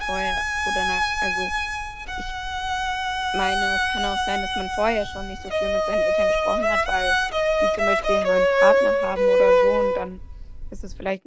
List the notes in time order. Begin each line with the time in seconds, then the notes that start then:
0.00 G#5
2.07 F#5
5.50 D#5
6.63 E5
6.85 F#5
7.31 D#5
7.78 E5
8.03 D#5
8.24 C#5
9.15 B4